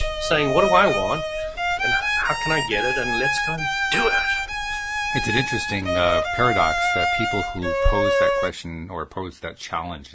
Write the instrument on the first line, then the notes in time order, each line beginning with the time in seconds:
violin
0.00 D#5
1.56 F5
1.79 G5
2.01 G#5
2.25 A#5
2.70 G#5
3.57 G5
4.48 G#5
5.85 D#5
6.24 F5
7.62 C#5